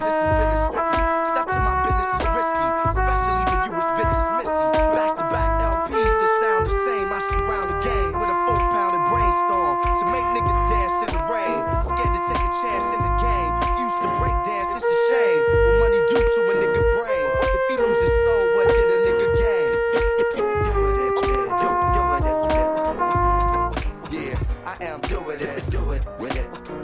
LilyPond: \new Staff \with { instrumentName = "trombone" } { \time 4/4 \tempo 4 = 81 dis'4 e'4 fis'4 e'4 | fis'4 e'4 dis'4 e'4 | a'4 g'2 f'4~ | f'2. e'4 |
f'1 | ais'2. c''4 | ais'2.~ ais'8 gis'8 | g'4 f'4 dis'4 f'4 | }